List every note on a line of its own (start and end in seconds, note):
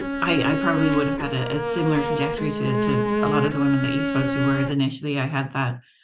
0.00 1.18 C#4
1.21 2.37 A#3
2.37 3.51 G#3
3.51 4.68 C#4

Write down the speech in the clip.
I, I probably would have had a, a, similar trajectory to, to a lot of the women that you spoke to, whereas initially I had that